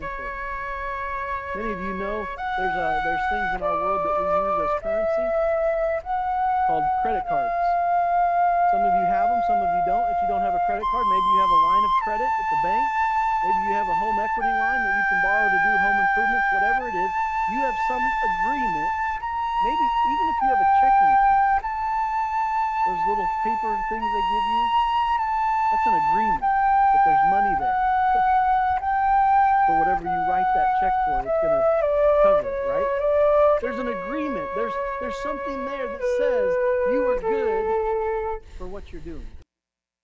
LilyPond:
\new Staff \with { instrumentName = "flute" } { \time 4/4 \tempo 4 = 50 cis''2 fis''4 d''4 | e''4 fis''4 f''2~ | f''4 c'''4 a''2 | g''2 a''2 |
ais''4 g''4 a''2 | ais''4 a''4 g''4 fis''4 | g''4 fis''4 e''8 d''8 cis''8 d''8 | cis''2 b'4 a'4 | }